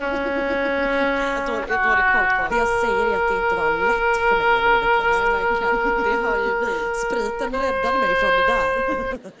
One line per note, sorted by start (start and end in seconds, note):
0.00 1.67 C#4
1.68 2.50 F#4
2.50 7.50 A#4
7.52 9.16 C5